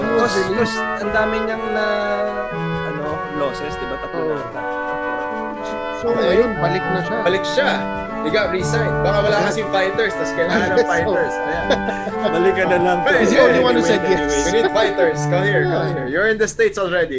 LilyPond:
<<
  \new Staff \with { instrumentName = "flute" } { \time 4/4 \tempo 4 = 119 cis''4. dis''8 e''4 fis''8 e''8 | dis''4 cis''2.~ | cis''4 b'2 e''4~ | e''4 fis''4 d''4 e''4~ |
e''4 d''2. | e''4 fis''4 g''2 | fis''4 g''4 e''4 fis''4~ | fis''1 | }
  \new Staff \with { instrumentName = "oboe" } { \time 4/4 gis'4 a'4 b'4 cis''4~ | cis''8 b'4. ais'2~ | ais'4 fis'2 b'4 | a'2. b'4 |
a'8 e'8 fis'2 a'4~ | a'2 b'2 | c''4 b'4 a'2~ | a'1 | }
  \new Staff \with { instrumentName = "trombone" } { \time 4/4 e'4. fis'8 gis'4 fis'4~ | fis'4 gis'4 fis'2~ | fis'8 e'8 d'2. | cis'4 d'8 cis'8 d'2 |
cis'4 a2 fis'4 | e'4 d'2. | a'4 d'4 e'4 d'4~ | d'2. cis'4 | }
  \new Staff \with { instrumentName = "double bass" } { \time 4/4 cis'8 b8 a4 gis4 ais4 | b4 e4 fis2~ | fis4 b4. a8 gis4 | a4 d8 e8 fis4 g4 |
a4 d2 d'4 | cis'4 d'4 b4 g4 | a4 b4 cis'4 d'4~ | d'2 d2 | }
>>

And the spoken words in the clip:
he was Because, released. because ang dami niyang na ano losses, 'di ba? Tatlo Oo. na ata or four. So Okay. ngayon, balik na siya. Balik siya. He got resigned. Baka wala kasing fighters, tapos kailangan ng so. fighters. Ayan. Balik ka na lang. Hey, He's the only one who said yes. We need fighters. Come here, come here. You're in the States already.